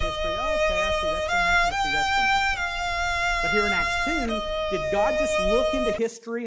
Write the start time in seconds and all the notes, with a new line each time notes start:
0.00 D#5
1.28 F5
1.71 G5
2.56 F5
4.28 D#5